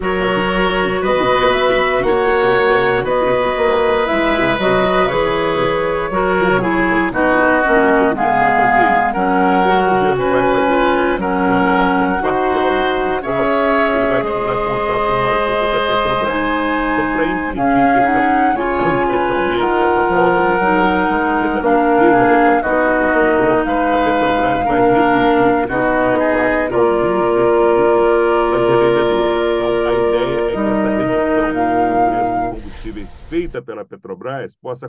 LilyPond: <<
  \new Staff \with { instrumentName = "flute" } { \time 4/4 \tempo 4 = 59 cis''4 dis''8 e''8 fis''4 dis''4 | e''8 dis''8 cis''2 dis''4 | f''4 fis''4 gis''4 fis''4~ | fis''4 e''4 dis''2 |
gis''4~ gis''16 f''8 fis''8 gis''4 fis''8.~ | fis''4~ fis''16 f''4 dis''4 f''8.~ | f''4~ f''16 dis''4 d''4.~ d''16~ | d''2 dis''4 f''4 | }
  \new Staff \with { instrumentName = "oboe" } { \time 4/4 ais'4 b'4 cis''4 b'4~ | b'2 ais'8 gis'8 fis'4 | gis'4 ais'4 b'4 ais'4 | c''4 cis''4 c''2~ |
c''4~ c''16 gis'4 cis''8 b'8 ais'8.~ | ais'4.~ ais'16 gis'8 fis'4 b'8.~ | b'16 ais'4 fis'8 gis'8 ais'4.~ ais'16~ | ais'1 | }
  \new Staff \with { instrumentName = "clarinet" } { \time 4/4 fis'1 | e'8 fis'8 gis'4 fis'8 e'8 dis'8 cis'8 | b4 cis'8 fis'4 f'8 cis'4 | fis'4 gis'2. |
dis'4~ dis'16 cis'8 dis'8 f'4.~ f'16~ | f'16 dis'4 d'4 dis'4.~ dis'16~ | dis'16 d'4 dis'4 f'4.~ f'16~ | f'2 dis'2 | }
  \new Staff \with { instrumentName = "bassoon" } { \time 4/4 fis4 b4 ais4 b8 ais8 | gis8 fis8 e4 fis4 b8 ais8 | gis4 fis4 cis'4 fis4 | dis'4 cis'4 gis2~ |
gis4~ gis16 cis'4 cis4 dis8 f16~ | f16 fis8 gis8 ais4 b8 ais8 gis8.~ | gis16 ais4 b4 ais4.~ ais16~ | ais2 g8 dis8 ais,4 | }
>>